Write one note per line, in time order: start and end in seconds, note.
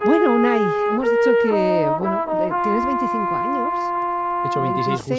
0.00 1.00 G#4
1.02 1.50 A#4
1.50 2.00 D#4
2.03 2.27 E4
2.27 2.50 D#4
2.50 5.00 F4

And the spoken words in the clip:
Bueno, Unai, hemos dicho que, bueno, de- tienes 25 años. He hecho 26, 26